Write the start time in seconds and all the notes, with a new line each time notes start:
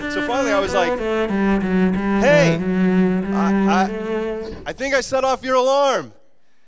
0.00 D4
0.30 C#4
0.67 B3
0.98 A3
1.29 G3
1.61 F#3
1.95 G3
2.28 E3
2.58 F#3
3.23 G3
3.87 A3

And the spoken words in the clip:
So finally, I was like, "Hey, I, I, I think I set off your alarm."